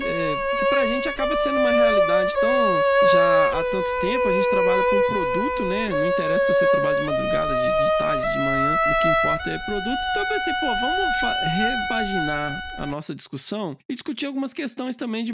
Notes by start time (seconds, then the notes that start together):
0.00 C#5
1.17 D5
2.35 C#5
3.52 B4
5.89 C#5
7.07 D#5
8.23 E5
9.39 F#5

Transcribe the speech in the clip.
é, que pra gente acaba sendo uma realidade tão já há tanto tempo, a gente trabalha por produto, né? Não interessa se você trabalha de madrugada, de, de tarde, de manhã, o que importa é produto. Então eu pensei, pô, vamos repaginar a nossa discussão e discutir algumas questões também de